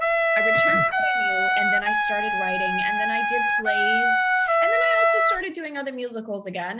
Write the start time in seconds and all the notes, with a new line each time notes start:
0.00 E5
0.91 F#5
1.84 G#5
3.64 F#5
4.47 E5